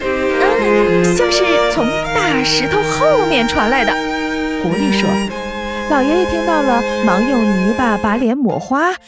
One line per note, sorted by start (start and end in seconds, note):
0.00 0.30 C4
0.00 0.58 D#4
0.00 0.58 G4
0.00 1.17 C5
0.30 0.57 A#3
0.57 0.86 G#3
0.57 1.74 F4
0.57 1.15 G#4
0.87 1.17 F3
1.15 1.76 A#3
1.15 5.27 A#4
1.15 1.76 D5
1.74 3.53 D#3
1.74 8.21 D#4
1.74 2.04 D#5
2.04 2.33 F5
2.38 4.70 G5
3.54 4.68 D#4
4.68 5.26 G3
4.68 5.29 A#5
5.27 8.23 G#3
5.27 8.21 C5
5.27 8.23 G#5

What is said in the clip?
：“嗯，像是从大石头后面传来的。”狐狸说。老爷爷听到了，忙用泥巴把脸抹花，